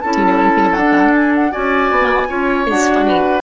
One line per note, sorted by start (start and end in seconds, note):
0.00 0.75 C#4
0.00 0.80 E4
0.00 1.51 A4
0.00 0.75 A5
0.75 1.51 D4
0.75 1.12 F#5
1.14 1.33 G#5
1.34 1.52 F#5
1.51 1.90 C#4
1.51 2.27 F#4
1.51 2.27 D5
1.51 2.66 G#5
1.90 2.28 B3
2.27 2.67 C#4
2.27 2.65 F4
2.27 3.04 C#5
2.68 3.40 D4
2.68 3.40 F#4
2.68 3.40 F#5
3.07 3.40 B4